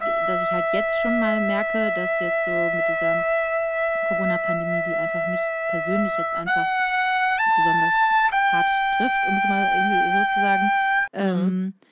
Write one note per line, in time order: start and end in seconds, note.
0.00 6.46 E5
6.46 7.38 F#5
7.38 8.30 A5
8.31 11.08 G5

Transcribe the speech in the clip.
dass ich halt jetzt schon mal merke, dass jetzt so mit dieser Corona-Pandemie, die einfach mich persönlich jetzt einfach besonders hart trifft, um es mal irgendwie so zu sagen, ähm,